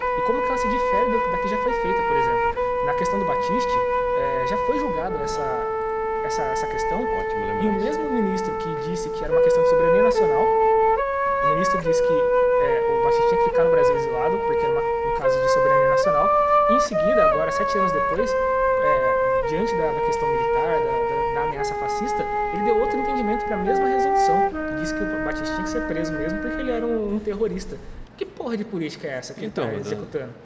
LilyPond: \new Staff \with { instrumentName = "flute" } { \time 4/4 \tempo 4 = 71 b'2 ais'4 b'4~ | b'2 a'2~ | a'2. b'4 | a'4 cis''4 b'4 ais'4 |
b'8 ais'4. c''4 d''4 | dis''8 cis''4 c''4. ais'4~ | ais'4. gis'2~ gis'8 | g'4 dis'2. | }